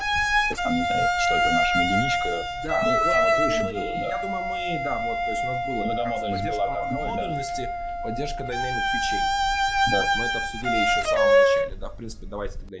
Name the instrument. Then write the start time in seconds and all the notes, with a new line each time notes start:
violin
0.00 G#5
0.57 F5
2.68 E5
3.73 F5
8.51 G5
10.64 F5
11.04 D#5
11.16 C#5